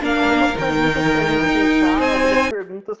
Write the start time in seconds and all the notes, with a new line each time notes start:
0.00 A#3 D4 A#4 F5
0.56 D#3 D#4 G5
1.45 D#4
1.98 C4 C5 G#5